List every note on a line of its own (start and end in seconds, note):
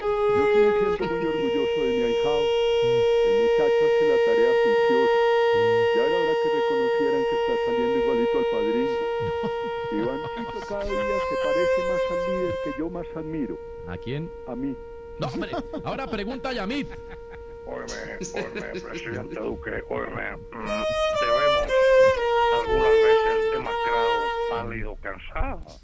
0.00 0.98 G#4
0.99 10.82 A#4
10.88 12.80 C5
12.80 20.66 A#4
20.66 21.15 D#5
21.15 21.64 D5
21.68 22.16 C5
22.16 22.64 A#4
22.64 23.62 A4
23.65 24.63 A#4